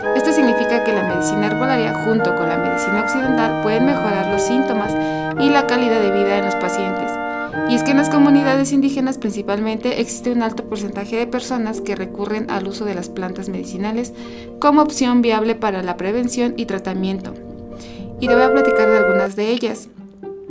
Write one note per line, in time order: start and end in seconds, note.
0.00 1.07 G#3
0.00 2.16 D#4
0.00 1.08 B4
0.00 1.09 G#5
1.08 2.15 D#3
1.08 18.22 A#4
1.08 2.16 F#5
2.15 3.22 A#3
2.15 3.22 D4
2.15 3.19 F5
3.19 3.77 D#3
3.19 5.36 D#4
3.19 5.33 G5
3.77 4.30 F3
4.30 4.84 G3
4.84 5.35 D#3
5.35 7.50 A#3
5.35 7.52 D4
5.35 7.50 F5
7.51 8.59 D#3
7.51 8.58 D#4
7.51 8.58 G5
8.58 18.23 A#3
8.58 19.27 F4
8.58 18.22 D5
18.23 19.27 A3
18.23 19.27 C5
18.23 19.27 F5